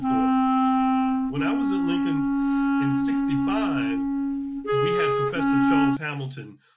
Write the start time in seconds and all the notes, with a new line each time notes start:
0.00 C4
1.32 C#4
4.64 G#4
5.34 C#4